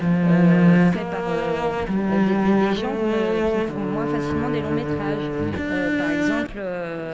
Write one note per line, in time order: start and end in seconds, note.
0.00 0.92 F3
0.94 1.87 A#3
1.88 2.76 G3
2.76 3.68 A3
3.68 5.52 D3
5.56 6.47 D4